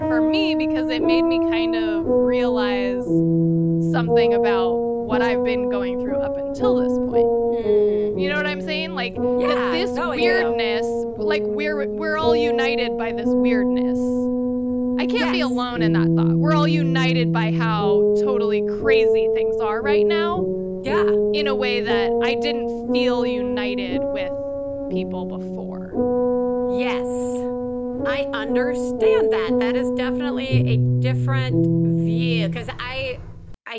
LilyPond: \new Staff \with { instrumentName = "tuba" } { \time 4/4 \tempo 4 = 59 dis'4 e'4 b4 e4 | ais4 b4 cis'8 b8 ais8 gis8 | fis4 b4 ais4 gis4 | ais4 b2~ b8 e8~ |
e4. gis4 a4 gis8 | fis8 gis4 ais4 b4 cis'8~ | cis'8 fis4 b2 cis'8 | b8 a8 b4 b,4 e4 | }